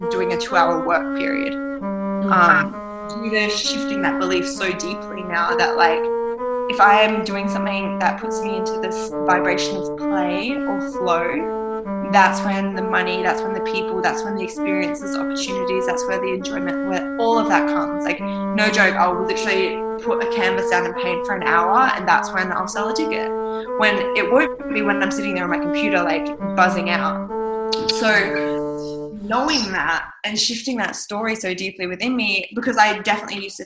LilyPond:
\new Staff \with { instrumentName = "bassoon" } { \time 4/4 \tempo 4 = 66 ais8 c'8 cis'4 g4 gis4 | cis'4 gis4 ais4 b8 a8 | g4 a4 d4 d'8 cis'8 | b8 a8 g4 a2 |
d'8 cis'8 b4 cis'4 d'4 | g4 a4 ais4 b8 a8 | gis4 a4 b4 cis'4 | d'4 g4 a4 d4 | }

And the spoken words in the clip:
doing a two hour work period. Mm-hmm. Um, due to shifting that belief so deeply now that like if I am doing something that puts me into this vibration of play or flow, that's when the money, that's when the people, that's when the experiences, opportunities, that's where the enjoyment, where all of that comes. Like, no joke, I'll literally put a canvas down and paint for an hour, and that's when I'll sell a ticket. When it won't be when I'm sitting there on my computer, like buzzing out. So, knowing that and shifting that story so deeply within me because I definitely used to